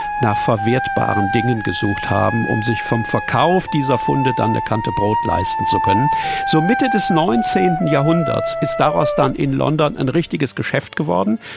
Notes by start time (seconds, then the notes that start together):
0.00 G#5
0.56 G5
1.55 G#5
3.65 A5
4.70 A#5
5.46 A5
6.22 G5
7.29 F#5
7.78 E5
8.82 D5